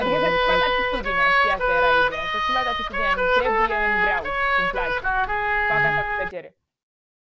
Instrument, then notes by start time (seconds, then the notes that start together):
oboe
0.00 B4
1.04 C#5
1.59 B4
2.11 D#5
2.92 C#5
3.16 B4
3.44 A4
3.68 G#4
4.24 C#5
4.74 B4
5.03 F#4
5.27 G#4